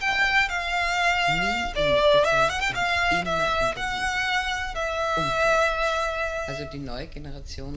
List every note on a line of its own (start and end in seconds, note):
0.00 0.48 G5
0.48 1.73 F5
1.75 2.24 D5
2.24 2.49 E5
2.49 2.60 F#5
2.60 2.72 G5
2.74 3.24 F5
3.25 3.75 E5
3.76 4.74 F#5
4.74 6.74 E5